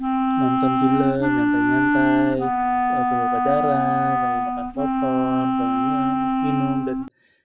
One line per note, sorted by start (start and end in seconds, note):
0.00 1.18 C4
1.18 2.36 D4
2.37 4.72 B3
4.74 7.08 C4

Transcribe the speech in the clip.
nonton film nyantai-nyantai eh, sambil pacaran sambil makan popcorn sambil minum, dan